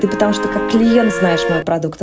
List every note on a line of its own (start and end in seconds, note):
0.00 0.81 G#3
0.00 0.82 C4
0.00 0.85 D#4
0.00 0.84 G#4
0.83 1.62 A#3
0.83 1.62 F4
0.83 1.62 A#4
0.83 1.62 C#5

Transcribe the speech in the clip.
Ты потому что как клиент знаешь мой продукт.